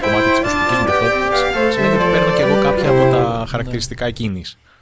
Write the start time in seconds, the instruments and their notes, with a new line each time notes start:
0.00 double bass E4, cello E4, flute C5, violin G5
0.42 double bass D4, cello F4, flute D5, violin A5
0.67 double bass C4
0.86 double bass B3, cello G4, violin G5
1.09 double bass C4
1.30 double bass B3, violin F5
1.53 double bass A3, cello A4, flute C5
1.76 double bass G3, violin E5
1.94 double bass F3, violin D5
2.40 double bass G3, cello G4, flute B4
2.75 cello F4
2.82 double bass C3, cello E4, flute G4, violin C5